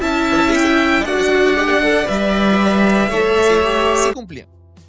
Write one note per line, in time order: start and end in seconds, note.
0.00 1.02 C#4
0.00 1.04 E4
0.00 1.03 E5
0.00 0.52 A5
0.54 1.05 G5
1.02 2.06 D4
1.02 1.56 F#4
1.02 3.09 D5
1.02 2.07 F#5
1.56 1.82 G4
1.83 2.04 A4
2.04 3.08 G3
2.04 3.07 B4
2.04 4.13 E5
3.08 4.11 A3
3.08 3.62 A4
3.08 4.12 C#5
3.62 4.13 G4